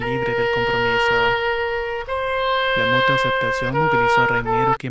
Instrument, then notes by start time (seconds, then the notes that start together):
oboe
0.00 A#4
2.07 C5
3.73 A#4
4.44 A4